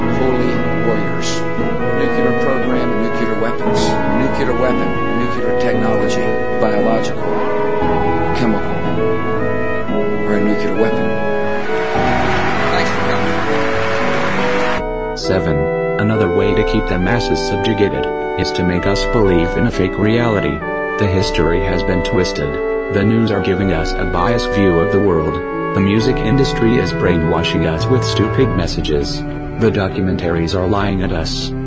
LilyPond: <<
  \new Staff \with { instrumentName = "trumpet" } { \time 4/4 \tempo 4 = 67 e''2 dis''4 cis''4 | b'4 cis''4 dis''2 | b'2 cis''8 dis''8 e''4 | gis''4 fis''4 e''8 fis''4.~ |
fis''4 e''4 fis''4 g''4 | fis''4 e''8 fis''8 e''4 d''8 e''8~ | e''2 fis''4 d''4 | cis''4 b'2 cis''4 | }
  \new Staff \with { instrumentName = "horn" } { \time 4/4 b'2. gis'4~ | gis'4 fis'2. | gis'2 a'4 gis'4 | cis''4 fis'4 b'4 cis''4 |
b'8 a'8 g'4 a'4 g'4 | fis'4 b'4 e'4 a'4 | b'4 a'8 g'8 fis'4. gis'8 | a'2 gis'4 a'4 | }
  \new Staff \with { instrumentName = "trombone" } { \time 4/4 gis'2 fis'4 e'4 | dis'4 cis'4 b2 | dis'4 e'2.~ | e'4 dis'4 e'2 |
dis'4 b4 c'4 d'4~ | d'2 cis'4 d'4~ | d'4 cis'2 b4 | cis'4 fis'4 e'2 | }
  \new Staff \with { instrumentName = "tuba" } { \time 4/4 e2 b4 cis'4 | gis4 ais4 b2 | gis4 e4 a8 b8 cis'8 b8 | a8 gis8 a8 fis8 gis4 a4 |
b4 e4 a4 b4 | a4 g8 fis8 g8 e8 fis4 | g4 a4 ais4 b4 | fis8 e8 d4 e4 a,4 | }
>>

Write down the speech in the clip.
holy warriors, nuclear program and nuclear weapons, nuclear weapon, nuclear technology, biological, chemical, or a nuclear weapon. 7. Another way to keep the masses subjugated is to make us believe in a fake reality. The history has been twisted. The news are giving us a biased view of the world. The music industry is brainwashing us with stupid messages. The documentaries are lying at us.